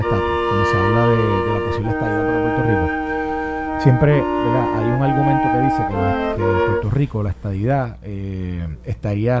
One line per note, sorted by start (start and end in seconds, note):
0.00 1.82 A#3
0.00 1.82 F4
0.00 1.81 D5
0.00 1.82 A#5
1.81 3.63 D#3
1.81 4.08 D#4
1.81 5.89 A#4
1.81 4.09 G5
3.65 4.08 D#4
4.08 4.99 D4
4.08 4.99 F4
4.08 4.77 A#5
4.78 5.01 G#5
5.00 5.91 D#4
5.00 5.92 G5
5.89 6.36 A3
5.89 6.34 C4
5.89 6.34 C5
5.89 6.15 F5
6.15 6.37 D#5
6.34 6.82 A#3
6.34 6.79 F4
6.34 6.84 A#4
6.34 6.84 C#5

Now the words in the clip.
estatus, cuando se habla de, la posible estadía para Puerto Rico, siempre ¿verdad? hay un argumento que dice que, los, que en Puerto Rico la estadidad eh, estaría